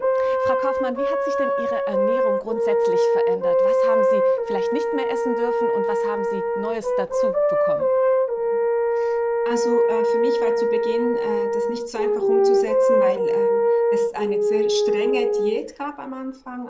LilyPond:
\new Staff \with { instrumentName = "horn" } { \time 4/4 \tempo 4 = 123 c''2 cis''2 | c''4 ais'2 c''4~ | c''4 ais'2.~ | ais'2 b'8 c''8 d''4 |
c''4 ais'2.~ | ais'1~ | ais'8 gis'8 g'4 c''4 ais'4~ | ais'4 gis'2. | }